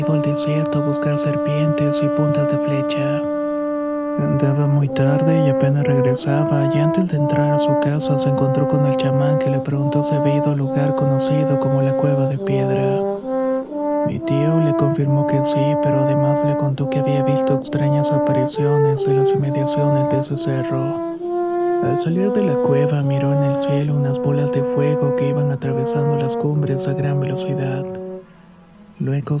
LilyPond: \new Staff \with { instrumentName = "horn" } { \time 4/4 \tempo 4 = 68 d'1~ | d'4. c'4 b8 e'4 | d'4 c'2 d'4 | c'2 g4 c'8 d'8 |
e'4 d'2 c'4 | d'4 a'8 g'8 d'4 e'4 | f'4 b4 cis'4 b4~ | b4 ais4 fis2 | }